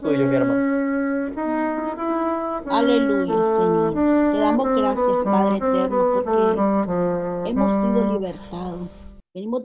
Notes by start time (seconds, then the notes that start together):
0.00 C#4
1.35 D#4
1.96 E4
2.65 C#4
3.27 A3
3.92 D4
4.62 C4
4.94 B3
5.24 G3
5.59 C4
5.89 B3
6.25 A3
6.55 G3
6.86 F3
7.55 G3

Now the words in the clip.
suyo, mi hermano. Aleluya, Señor. Te damos gracias, Padre eterno, porque hemos sido libertados. Venimos